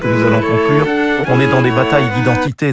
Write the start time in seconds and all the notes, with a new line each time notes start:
0.00 G#3 E4 B4
0.40 A3 A4 C#5
0.84 D4 F#5
1.24 C#4 E4 G#4 G#5
1.64 A3 C#5 F#5
2.08 B3 D#4 B4